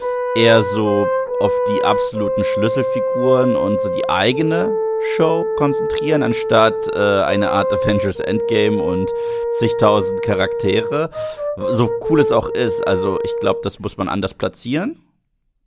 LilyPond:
\new Staff \with { instrumentName = "horn" } { \time 4/4 \tempo 4 = 140 b'2 c''4 b'4~ | b'4 c''2.~ | c''2 a'2~ | a'1~ |
a'4 c''2 ais'4~ | ais'1~ | ais'2 dis''8 d''8 c''8 ais'8 | a'4 ais'2. | }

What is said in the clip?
eher so auf die absoluten Schlüsselfiguren und so die eigene Show konzentrieren, anstatt äh, eine Art Avengers Endgame und zigtausend Charaktere. So cool es auch ist, also ich glaube, das muss man anders platzieren.